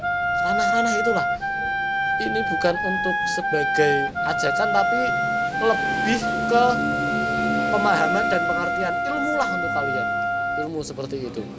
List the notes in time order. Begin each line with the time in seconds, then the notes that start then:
0.00 F5
1.39 G5
2.72 G#5
3.40 G5
4.14 F5
5.50 G5
6.20 F5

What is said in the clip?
ranah-ranah itulah. Ini bukan untuk sebagai ajakan tapi lebih ke pemahaman dan pengertian ilmu lah untuk kalian. Ilmu seperti itu.